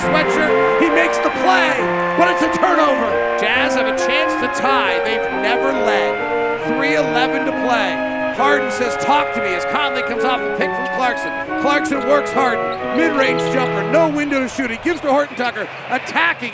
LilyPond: <<
  \new Staff \with { instrumentName = "trumpet" } { \time 4/4 \tempo 4 = 136 f''2 g''2 | a''2. g''4~ | g''4 gis''2 g''4~ | g''4 f''2 g''4~ |
g''4 gis''2 fis''4 | f''2. fis''4 | a''4 gis''4 fis''4 e''4~ | e''4 dis''4 e''2 | }
  \new Staff \with { instrumentName = "horn" } { \time 4/4 a'8 ais'8 c''4 d''4 c''4~ | c''2 d''2 | c''2 cis''2 | g'4 c''4 ais'2~ |
ais'4 dis''8 d''8 dis''4 c''4 | cis''1~ | cis''2. b'4 | cis''4 b'2. | }
  \new Staff \with { instrumentName = "trombone" } { \time 4/4 c'4 f'2 e'4 | f'1 | e'4 f'4. gis'8 ais'8 ais8 | dis'2 d'4 dis'4~ |
dis'2. gis'4~ | gis'2. cis'4 | fis'4 e'4 fis'4 gis'4 | fis'4. gis'16 a'16 gis'2 | }
  \new Staff \with { instrumentName = "tuba" } { \time 4/4 f8 g8 a4 ais4 c'4 | f4 f'8 e'8 d'8 c'8 ais4 | c'4 f'8 dis'8 cis'8 c'8 ais8 cis'8 | c'8 ais8 gis4 ais4 dis4 |
dis'4 c'2 gis4 | cis'2. a8 gis8 | fis4 cis'4 dis'4 gis4 | ais4 b4 e2 | }
>>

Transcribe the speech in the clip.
sweatshirt. He makes the play, but it's a turnover. Jazz have a chance to tie. They've never led. 3.11 to play. Harden says, Talk to me as Conley comes off the pick from Clarkson. Clarkson works Harden. Mid range jumper, no window to shoot. He gives to Horton Tucker, attacking.